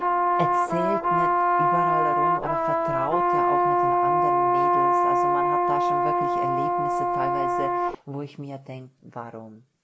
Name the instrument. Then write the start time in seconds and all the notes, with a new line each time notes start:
trombone
0.00 F4
0.68 E4
1.03 F4
2.45 E4
3.10 F4